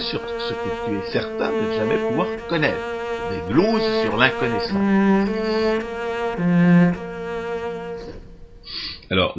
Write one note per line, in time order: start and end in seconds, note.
0.00 1.12 A#3
1.12 2.38 A3
2.38 3.51 A#3
3.56 4.12 A3
4.12 4.68 A#3
4.70 5.26 G3
5.26 5.80 A3
5.80 6.37 A#3
6.37 6.94 F3
6.94 8.07 A#3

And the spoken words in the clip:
sur ce que tu es certain de ne jamais pouvoir connaître, des gloses sur l'inconnaissable. Alors,